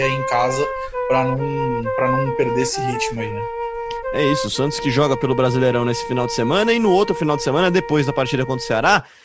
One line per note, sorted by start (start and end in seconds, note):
0.00 0.90 C5
0.92 1.37 B4
1.38 1.83 A#4
1.84 2.25 C5
2.25 2.70 A#4
2.72 2.91 G4
2.91 3.14 A4
3.17 4.03 A#4
4.03 4.48 C5
4.53 9.00 A#4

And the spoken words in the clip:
aí em casa para não, pra não perder esse ritmo aí, né? É isso, o Santos que joga pelo Brasileirão nesse final de semana e no outro final de semana, depois da partida contra o Ceará,